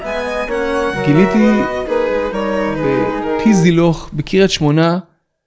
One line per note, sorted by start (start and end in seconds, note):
0.00 0.46 G#3
0.00 0.48 B3
0.00 0.23 E5
0.00 0.51 G#5
0.23 0.46 D#5
0.46 0.92 A#3
0.46 0.93 C#4
0.46 0.93 C#5
0.46 1.14 F#5
0.93 1.39 F#3
0.93 1.85 F#4
0.93 1.37 A#4
1.14 1.37 E5
1.37 1.84 B3
1.37 1.83 B4
1.37 1.87 D#5
1.85 2.09 A#3
1.85 2.31 D#4
1.85 2.30 G#4
1.85 2.33 B4
2.09 2.31 G#3
2.30 2.77 G3
2.30 3.68 D#4
2.30 2.77 A#4
2.30 2.74 C#5
2.74 3.45 G#4
2.74 3.20 B4
2.81 3.21 G#3
3.21 3.67 D#3
3.21 3.67 A#4
3.45 3.68 G4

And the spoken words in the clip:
וגיליתי בטיזילוך בקריית שמונה